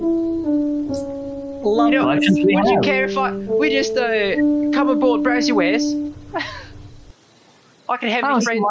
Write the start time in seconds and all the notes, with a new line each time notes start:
0.00 E4
0.43 D4
0.88 C#4
1.74 D4
2.62 G3
3.46 A3
4.33 D4